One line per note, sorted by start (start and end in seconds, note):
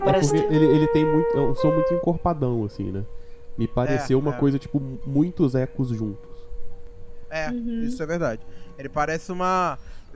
0.00 0.25 G4
0.26 0.53 G#4
0.53 1.56 A#4
1.56 2.08 C5
2.08 9.98 A#4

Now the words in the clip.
Parece é porque ter- ele, ele tem muito. É um som muito encorpadão, assim, né? Me pareceu É, uma é. coisa, tipo, muitos ecos juntos. É, Uhum. isso é verdade. Ele parece uma.